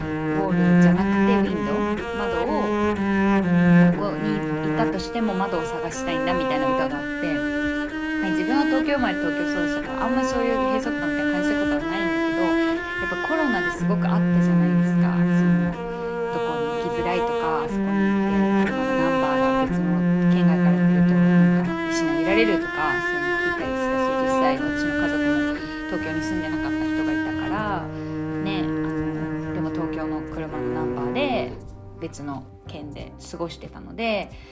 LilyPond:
\new Staff \with { instrumentName = "cello" } { \time 4/4 \tempo 4 = 61 dis8 f8 g8 gis8 ais8 gis8 g8 f8 | dis4 ais4 c'4 d'4 | dis'4 d'4 c'4 d'4 | e'4 f'4 f2 |
ais2 g4 c'4 | f2 e'4 f'4 | c'4 d'4 dis'2 | dis2. b,4 | }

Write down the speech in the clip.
ウォールじゃなくてウィンドウ窓をここにいたとしても窓を探したいんだみたいな歌があって自分は東京生まれ東京育ちだからあんまりそういう閉塞感みたいな感じたことはないんだけどやっぱコロナですごくあったじゃないですか。そのどこに行きづらいとかあそこに行って車のナンバーが別の県外から来るとなんか石投げられるとかそういうのを聞いたりしたし実際私の家族も東京に住んでなかった人がいたからねあのでも東京の車のナンバーで別の県で過ごしてたので